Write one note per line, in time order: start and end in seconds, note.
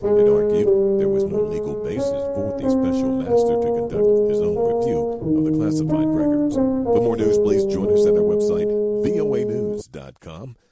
0.02 0.64 G#3
0.64 1.30 G3
1.32 1.96 G#3
1.96 2.61 C#4
2.62 3.26 C4
3.26 3.92 A#3
3.93 4.55 G#3
4.55 5.20 A#3
5.21 5.86 D#3
5.88 6.18 D#4
6.18 6.51 D4
6.54 6.85 C4
6.85 7.18 A#3
7.19 7.47 G#3
7.47 7.79 G3
7.83 9.78 G#3